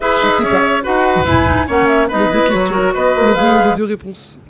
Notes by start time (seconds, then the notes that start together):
0.00 E4 G#4 B4 E5
0.21 D#4
0.41 C#4 C#5
0.82 D#4 F#4 B4 F#5
1.24 E4 G#5
1.45 D#4
1.67 A#3 C#4 C#5 F#5
1.87 E5
2.07 B3 D#4 B4 D#5
2.30 E4
2.47 F#4 C#5
2.54 F#3
2.72 A#4
2.93 B3 B4 D#5
3.15 A#3
3.35 G#3 G#4 F5